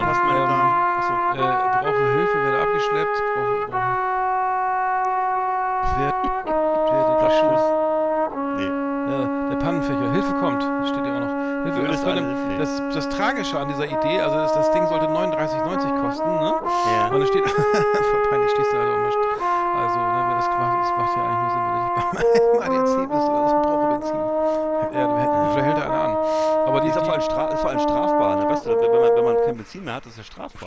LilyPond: \new Staff \with { instrumentName = "trombone" } { \time 4/4 \tempo 4 = 65 f'4. fis'8 gis'2 | fis'2. dis'4~ | dis'4 cis'2.~ | cis'2. dis'4~ |
dis'4 cis'8 dis'8 f'8 g'8 gis'4~ | gis'4 f'2. | ais8 c'8 d'4 dis'4 d'4 | dis'2 d'4 ais4 | }